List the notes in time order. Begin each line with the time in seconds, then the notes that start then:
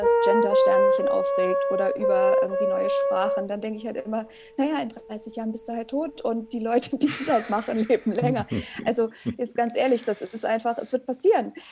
0.01 A#4
0.49 C5
0.98 C#5
2.00 C5
2.48 C#5
3.48 A4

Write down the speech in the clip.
das Gender-Sternchen aufregt oder über irgendwie neue Sprachen, dann denke ich halt immer, naja, in 30 Jahren bist du halt tot und die Leute, die es halt machen, leben länger. Also jetzt ganz ehrlich, das ist einfach, es wird passieren.